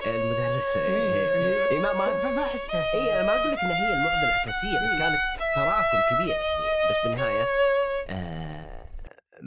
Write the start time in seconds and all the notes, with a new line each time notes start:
0.00 C#5
2.69 D#5
3.56 F5
4.47 F#5
5.39 E5
6.26 D#5
7.17 C#5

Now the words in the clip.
المدرسة إيه، إيه يعني إيه ما ما فما احسه اي أنا ما أقول لك إنها هي المعضلة الأساسية بس إيه. كانت تراكم كبير يعني بس بالنهاية آه